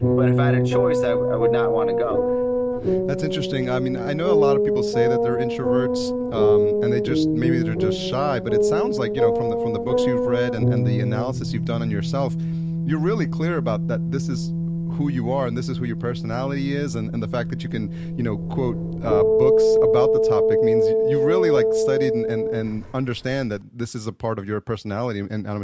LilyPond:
\new Staff \with { instrumentName = "tuba" } { \time 4/4 \tempo 4 = 85 b,4 b4 ais4 b4 | fis2 gis4 ais4 | b4 gis4 dis8 e8 fis4 | gis4 ais4 b4 b,4 |
e1~ | e1~ | e2. a4~ | a1 | }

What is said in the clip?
But if I had a choice, I, I would not want to go. That's interesting. I mean, I know a lot of people say that they're introverts, um, and they just maybe they're just shy. But it sounds like you know from the from the books you've read and, and the analysis you've done on yourself, you're really clear about that. This is who you are, and this is who your personality is, and, and the fact that you can you know quote uh, books about the topic means you really like studied and, and, and understand that this is a part of your personality, and, and I'm